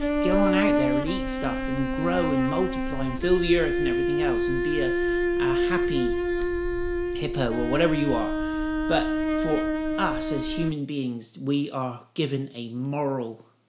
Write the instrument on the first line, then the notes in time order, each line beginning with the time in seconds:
viola
0.00 D4
1.06 C4
3.20 F4
7.49 D#4